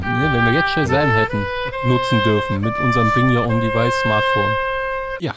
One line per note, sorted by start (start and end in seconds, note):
0.02 0.88 G4
0.88 1.29 A4
1.29 1.71 B4
1.71 2.58 C5
2.61 3.48 D5
3.48 5.20 C5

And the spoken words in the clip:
Ne, wenn wir jetzt Shazam hätten nutzen dürfen mit unserem Bring Your Own Device Smartphone, Ja.